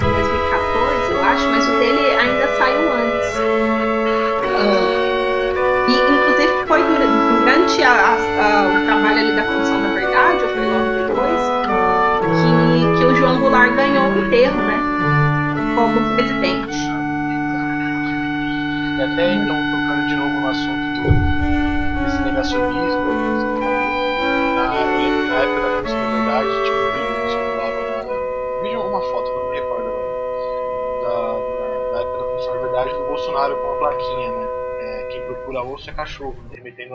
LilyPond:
<<
  \new Staff \with { instrumentName = "oboe" } { \time 4/4 \tempo 4 = 54 e''1 | fis''4 d''4 e''4 fis''4~ | fis''2 e''8 d''8 cis''8 d''8 | cis''4 d''4 e''4 fis''4~ |
fis''1~ | fis''4~ fis''16 g''4 fis''4 e''8.~ | e''4~ e''16 dis''2~ dis''8.~ | dis''1 | }
  \new Staff \with { instrumentName = "saxophone" } { \time 4/4 b'4 cis''4 d''4 cis''4~ | cis''4 b'4 a'2~ | a'4 d''8 cis''8 b'8 a'4 gis'8 | a'1~ |
a'1~ | a'16 b'2 a'8 b'8 cis''8.~ | cis''4~ cis''16 b'2~ b'8.~ | b'1 | }
  \new Staff \with { instrumentName = "clarinet" } { \time 4/4 gis'4. a'8 b'4 a'4 | fis'2 e'4 d'4~ | d'8 e'8 fis'4 b4 e'4~ | e'4 d'4. cis'8 d'4~ |
d'1~ | d'4.~ d'16 e'8 fis'8 gis'8 a'8 g'16~ | g'16 fis'2.~ fis'8.~ | fis'1 | }
  \new Staff \with { instrumentName = "double bass" } { \time 4/4 e'8 dis'8 cis'4 gis4 a4 | ais4 b4 cis'4 d'4~ | d'8 cis'8 b8 a8 gis8 fis8 e4 | a8 g8 fis8 d8 a4 d4~ |
d2.~ d16 d'8 cis'16~ | cis'16 b8 a8 b8 cis'8 d'4 a8.~ | a16 ais4 b2~ b8.~ | b1 | }
>>